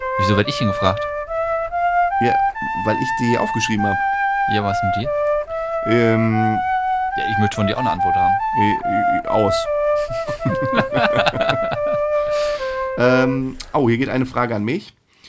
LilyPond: \new Staff \with { instrumentName = "flute" } { \time 4/4 \tempo 4 = 143 c''4 d''2 e''4 | f''4 g''4 a''2~ | a''4 g''2 f''4 | d''4 e''2 fis''4~ |
fis''4 g''4 e''8 a''8 g''4 | a''4 f''4 e''4 d''4 | e''8 d''16 e''16 c''4 d''4 e''4 | d''2 c''4 b'4 | }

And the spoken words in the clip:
Wieso werde ich ihn gefragt? Ja, weil ich die aufgeschrieben habe. Ja, was mit dir? Ähm, Ja, ich möchte von dir auch eine Antwort haben. äh, äh, aus. ähm, oh, hier geht eine Frage an mich.